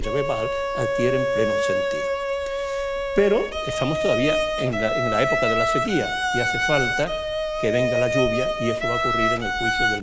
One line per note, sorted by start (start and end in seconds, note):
0.03 3.51 C#5
3.51 4.69 D#5
4.72 5.88 E5
5.88 7.06 F#5
7.06 8.79 D#5
8.79 9.39 E5
9.41 10.00 F#5